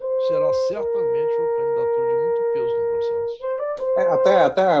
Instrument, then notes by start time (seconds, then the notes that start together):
horn
0.00 C5
0.76 A#4
3.39 C5
3.58 D5
3.78 C5